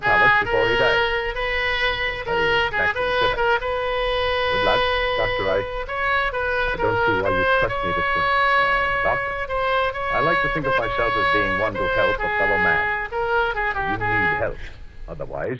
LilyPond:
\new Staff \with { instrumentName = "oboe" } { \time 4/4 \tempo 4 = 133 gis'4 ais'2 b'4~ | b'4 ais'4 gis'8 b'4 ais'8 | b'1~ | b'4 cis''4 b'4 ais'4 |
c''4 cis''2.~ | cis''4 c''4 cis''4. c''8 | cis''2 c''4 gis'4~ | gis'4 ais'4 gis'8 g'8 gis'4 | }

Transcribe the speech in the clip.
palace before he dies. He's a very exacting sitter. Good luck. Doctor, I. I don't see why you trust me this way. I am a doctor. I like to think of myself as being one to help a fellow man. Now, you need help. Otherwise,